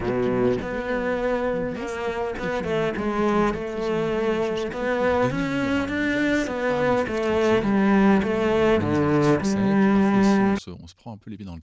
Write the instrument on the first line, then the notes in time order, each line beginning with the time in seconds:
cello
0.00 B2
0.61 B3
1.75 A#3
2.39 B3
2.63 A3
2.97 G#3
3.53 A3
4.72 B3
5.30 C#4
5.88 D4
6.46 B3
7.07 A3
7.63 G3
8.22 A3
8.81 D3
9.40 G3